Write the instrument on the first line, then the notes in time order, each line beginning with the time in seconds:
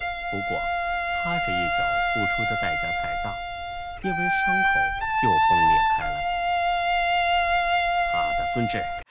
violin
0.00 F5
4.02 G5
5.00 A5
6.00 F5